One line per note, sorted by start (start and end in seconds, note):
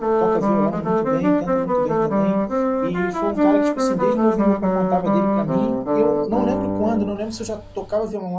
0.00 0.39 A3
0.39 0.71 G3
0.71 0.81 G#3
0.84 1.03 A3
1.03 1.21 C4
1.21 1.42 D4
1.46 1.66 C4
1.66 1.87 B3
1.87 2.08 A3
2.09 2.48 G3
2.48 2.90 C4
2.93 3.13 F4
3.13 3.34 E4
3.35 3.75 D4
3.75 3.96 C4
3.97 4.16 B3
4.16 4.37 A3
4.38 4.58 G3
4.62 5.03 F#3
5.03 5.45 G3
5.45 5.84 C3
5.84 6.26 D3
6.30 7.14 G2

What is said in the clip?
toca violão muito bem, canta muito bem também. E foi um cara que, tipo assim, desde novinho meu pai contava dele para mim. E eu não lembro quando, não lembro se eu já tocava violão.